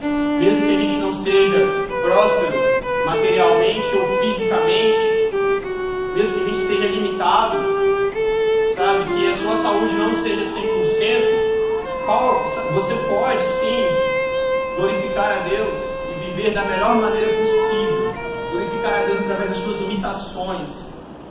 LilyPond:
\new Staff \with { instrumentName = "violin" } { \time 4/4 \tempo 4 = 96 d'2 g'4 b'4 | c''8 b'8 a'4 b'4 a'4~ | a'8 g'8 fis'2. | g'4 a'4 g'8 f'8 e'4~ |
e'4 a'2 c''4~ | c''1~ | c''2~ c''8 ais'8 a'4~ | a'4 ais'2. | }